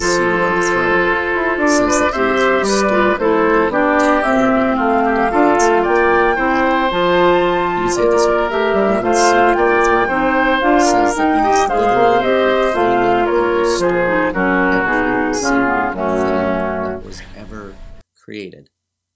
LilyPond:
<<
  \new Staff \with { instrumentName = "flute" } { \time 4/4 \tempo 4 = 113 c''2. d''4 | e''4 d''4 c''4 d''4 | e''4 f''2 g''4~ | g''4 a''2 d''4 |
e''4 f''4 g''2 | f''4 g''4 f''4 dis''4 | f''4 cis''4 c''4 ais'4 | gis'2 fis'2 | }
  \new Staff \with { instrumentName = "oboe" } { \time 4/4 a'2.~ a'8 b'8 | c''4 b'4 a'4 g'4~ | g'4 f'8 g'8 a'4 d''4 | c''2. ais'4~ |
ais'4 c''4 d''4 c''4~ | c''8 ais'4 dis''8 c''2~ | c''4 ais'4 gis'4 fis'4~ | fis'4 f'4 cis'2 | }
  \new Staff \with { instrumentName = "clarinet" } { \time 4/4 f'1 | g'4. f'8 e'4 d'4 | c'2 f'2 | e'4 f'2. |
g'4 f'2 dis'4 | f'4 dis'8 g'8 gis'4 g'4 | f'2~ f'8 dis'8 cis'4 | dis'4 cis'8 b8 a2 | }
  \new Staff \with { instrumentName = "bassoon" } { \time 4/4 f2 f'8 e'8 d'4 | c'4 g4 a4 b4 | c'4 a4 d'8 a8 ais4 | c'4 f2 ais4 |
a8 g8 a4 ais4 c'4 | d'4 dis'4 gis8 ais8 c'4 | a4 ais4 f4 fis4 | b,4 cis4 fis,2 | }
>>